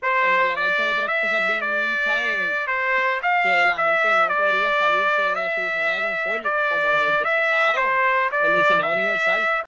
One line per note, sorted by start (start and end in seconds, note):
0.02 0.56 C5
0.56 1.07 D5
1.07 1.61 E5
1.61 2.67 D5
2.67 3.20 C5
3.22 3.75 F5
3.77 4.29 E5
4.29 5.35 D5
5.35 6.42 E5
6.44 7.24 D5
7.24 7.76 E5
7.76 8.30 C5
8.31 8.82 D5
8.82 9.62 E5